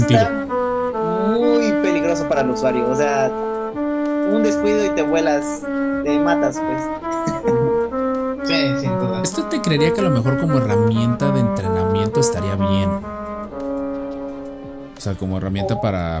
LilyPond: \new Staff \with { instrumentName = "bassoon" } { \time 4/4 \tempo 4 = 129 d'8 cis'8 b4 a4 d'4~ | d'4 a2. | d'1 | cis'4 d'4 dis'4 e'4 |
ais4 c'4 cis'4 fis4 | gis4 ais8 c'8 cis'8 c'8 ais8 gis8 | g4 a4 ais8 gis8 g4 | gis4 cis2. | }